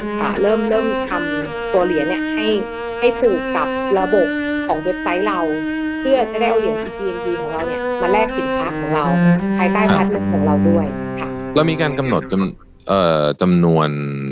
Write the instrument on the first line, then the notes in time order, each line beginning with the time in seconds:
cello
0.00 G#3
0.37 A#3
0.71 C4
1.10 D4
1.45 A#3
1.80 D#4
2.53 A#3
3.24 C4
3.97 D4
4.72 D#4
6.15 A3
6.86 A#3
7.62 B3
8.29 C4
8.68 D#3
9.04 F3
9.39 G3
10.15 G2
10.85 C3